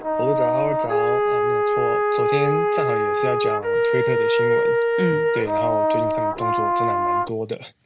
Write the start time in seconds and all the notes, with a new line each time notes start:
0.00 D#4
0.89 G#4
3.62 A#4
5.45 D#4
6.36 F4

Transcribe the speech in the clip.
我早，我早啊，没有错。昨天正好也是要讲推特的新闻，嗯，对。然后最近他们动作真的蛮多的，